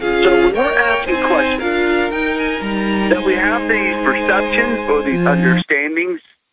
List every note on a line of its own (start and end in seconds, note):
0.00 0.54 C#4
0.00 0.52 F4
0.00 0.53 G#4
0.00 0.52 F5
0.52 1.07 A#3
0.52 1.04 A#4
0.52 1.05 C#5
0.52 1.06 G5
1.05 1.61 C4
1.05 1.58 D#4
1.05 1.57 C5
1.05 1.58 G#5
1.57 2.11 D4
1.57 2.11 F4
1.57 3.14 A#4
1.57 2.11 F5
2.11 2.61 D#4
2.11 5.11 D#4
2.11 2.37 G5
2.37 2.62 G#5
2.61 3.13 G3
2.61 3.14 A#5
3.14 5.10 G#3
3.14 5.62 C5
3.14 5.62 G#5
5.11 5.62 F3
5.11 5.35 F4
5.35 5.61 D#4